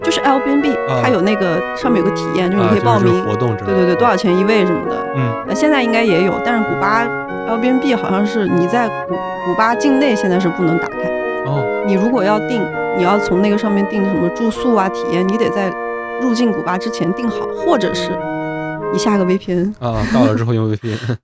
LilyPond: <<
  \new Staff \with { instrumentName = "trumpet" } { \time 4/4 \tempo 4 = 99 e''2 dis''4 cis''4~ | cis''2 dis''4 c''4 | cis''4 dis''4 f''2 | fis''2 gis''4 ais''4 |
gis''4 fis''8 f''8 dis''4 f''8 fis''16 gis''16 | fis''4 f''4 dis''2 | d''1~ | d''4 dis''4 fis''4 c''4 | }
  \new Staff \with { instrumentName = "horn" } { \time 4/4 b'4 cis''4. b'4. | ais'2 b'4 dis'4 | cis'4 gis'2. | ais'2 cis''2 |
b'4 ais'8 gis'8 fis'4 b'4 | ais'2.~ ais'8 gis'8 | ais'1~ | ais'2. gis'4 | }
  \new Staff \with { instrumentName = "trombone" } { \time 4/4 gis'4 fis'2 gis'4 | fis'2. gis'4 | fis'8 e'8 dis'4 cis'2~ | cis'2 f'4 fis'8 f'8 |
dis'4 cis'4 dis'2~ | dis'4 d'4 dis'8 d'8 dis'4 | f'1~ | f'4 dis'2. | }
  \new Staff \with { instrumentName = "tuba" } { \time 4/4 gis4 ais4 b4 e4 | fis2 b8 ais8 gis4 | ais4 c'4 cis'4 cis4 | fis2 cis4 fis4 |
gis4 ais4 b8 ais8 gis4 | dis4 ais8 gis8 fis4 b4 | ais1~ | ais8 gis8 g8 f8 dis4 gis4 | }
>>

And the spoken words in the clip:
就是 Airbnb，、啊它有那个上面有个体验，就是啊你可以报就是名。活动之类的。对对对，多嗯少钱一位什么的。嗯呃，现在应该也有，但是古巴 Airbnb 好像是你在古古巴境内现在是不能打开。哦，你如果要订，你要从那个上面订什么住宿啊、体验，你得在入境古巴之前订好，或者是 你下个 VPN。啊，到了之后用 VPN。